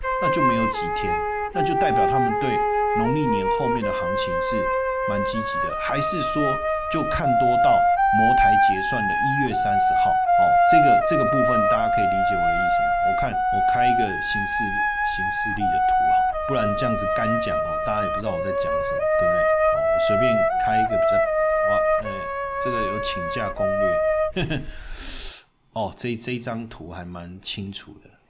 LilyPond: \new Staff \with { instrumentName = "flute" } { \time 4/4 \tempo 4 = 79 c''4 gis'4 g'4 gis'4 | ais'4 c''2 cis''8 dis''8~ | dis''4. f''4 g''4 gis''8~ | gis''8 fis''4 f''4 dis''4 f''8~ |
f''4. fis''4 gis''4.~ | gis''8 fis''4 dis''2~ dis''8 | cis''4 dis''4 e''4 fis''8 e''8 | dis''4 cis''2 dis''4 | }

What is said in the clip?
那就没有几天，那就代表他们对。农历年后面的行情是蛮积极的，还是说就看多到摩台结算的一月三十号？哦，这个这个部分大家可以理解我的意思吗？我看我开一个新势力新势力的图好了，不然这样子干讲哦，大家也不知道我在讲什么，对不对？哦，我随便开一个比较哇，呃，这个有请假攻略。哦，这这一张图还蛮清楚的，